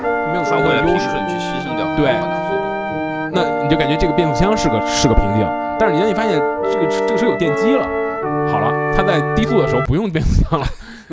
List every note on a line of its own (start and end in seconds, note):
0.00 0.41 A#3
0.00 1.65 D4
0.00 5.76 A#4
0.00 0.85 F5
0.43 0.83 G#3
0.83 1.24 G3
0.83 3.32 G5
1.25 1.65 F3
1.65 2.07 D#3
1.65 3.30 D#4
2.08 2.47 F3
2.47 2.88 G3
2.90 3.31 D#3
3.30 5.76 A#3
3.30 7.41 D4
3.30 6.61 F5
5.76 6.58 A3
5.76 6.56 A4
6.56 7.42 G3
6.56 7.38 A#4
6.56 8.23 E5
7.41 8.22 A3
7.41 8.21 C#4
7.41 9.85 A4
8.21 9.85 D3
8.21 9.44 F#4
8.21 9.47 D5
9.44 9.85 G4
9.44 9.85 E5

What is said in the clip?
它没有它双离合为了平的优势。顺去牺牲掉很多对换挡速度，那你就感觉这个变速箱是个是个瓶颈，但是你当你发现这个这个车有电机了，好了，它在低速的时候不用变速箱了，